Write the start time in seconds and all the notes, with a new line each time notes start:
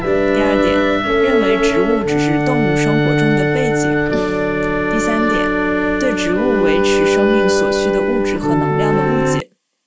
0.00 G3 D4 B4 E5
1.03 A3 C#4 A4
2.04 D3 D4 F#5
4.10 F#3 D5
6.35 G3 G4 B4
8.42 D3 F#4 A4
8.91 C4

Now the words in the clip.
第二点，认为植物只是动物生活中的背景；第三点，对植物维持生命所需的物质和能量的误解；